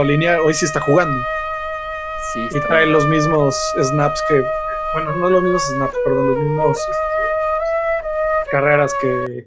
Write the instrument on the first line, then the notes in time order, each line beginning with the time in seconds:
flute
0.01 D#5
2.52 D5
3.38 D#5
5.07 C#5
5.93 B4
6.35 A#4
6.76 D#5
7.59 E5
8.02 D#5
8.46 C#5